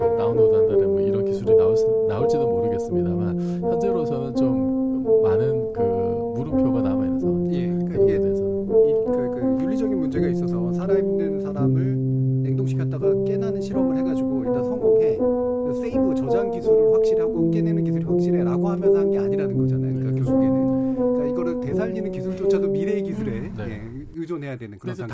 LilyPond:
\new Staff \with { instrumentName = "tuba" } { \time 4/4 \tempo 4 = 83 ais8 a8 g4 a4 ais4 | f4 ais4 c'4 a4 | ais4 c'4 f4 g4 | a8 b8 c'4 f4 g4 |
c2 g4 c'4 | b8 a8 b4 c'8 ais8 a4 | e4 f4 g4 c4 | c'4 b4 fis4 g4 | }